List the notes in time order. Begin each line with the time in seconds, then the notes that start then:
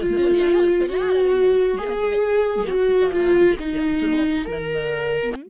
0.00 F4
0.88 F#4
1.77 G#4
2.66 F#4
3.11 F4
3.59 D#4
4.45 A#4